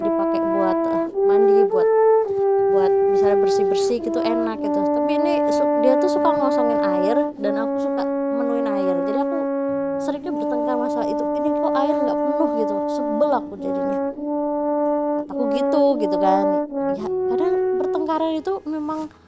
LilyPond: \new Staff \with { instrumentName = "horn" } { \time 4/4 \tempo 4 = 106 e'2 g'4 a'4 | g'2. e'4 | d'1~ | d'4 cis'2.~ |
cis'2 d'2~ | d'1 | cis'4 d'2 cis'4 | d'4. cis'8 fis'2 | }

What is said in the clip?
dipakai buat uh, mandi buat buat misalnya bersih-bersih gitu enak gitu. Tapi ini dia tuh suka ngosongin air dan aku suka menuin air. Jadi aku seringnya bertengkar masalah itu ini kok air nggak penuh? gitu. Sebel aku jadinya. Kataku gitu gitu kan. Ya kadang bertengkaran itu memang